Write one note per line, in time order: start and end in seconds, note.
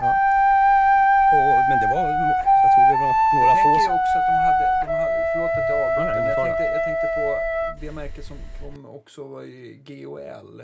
0.00 1.94 G5
1.94 2.42 F#5
2.45 2.92 G5
2.92 3.87 A5
3.87 4.84 F#5
4.86 7.76 E5